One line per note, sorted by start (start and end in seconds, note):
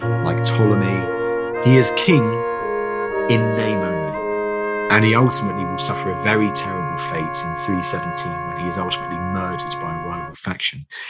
0.00 1.01 A#2
0.00 1.55 C#4
0.00 2.05 F4
0.00 1.53 A#4
1.01 2.56 A#3
1.53 2.06 D#4
1.53 2.05 C5
2.07 3.10 F4
2.07 4.13 A#4
2.07 4.12 C#5
2.60 3.10 G#3
3.10 4.13 G3
3.10 5.13 D#4
4.12 5.16 G#3
4.12 10.34 G#4
4.12 5.16 C5
5.13 10.33 C#3
5.13 10.31 F4
5.13 10.34 C#5